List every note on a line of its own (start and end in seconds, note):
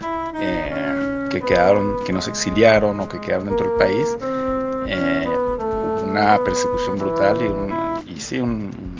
0.01 0.33 E4
0.33 0.68 D#4
0.69 1.39 C#4
1.40 2.10 B3
2.10 3.48 G#3
3.48 4.17 A#3
4.20 4.89 C4
4.90 5.23 C#4
5.23 5.57 B3
5.57 6.27 A3
6.27 6.97 B3
6.97 7.67 E3
7.68 8.01 E4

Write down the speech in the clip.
eh, que quedaron, que nos exiliaron o que quedaron dentro del país. Eh, una persecución brutal y, sí, un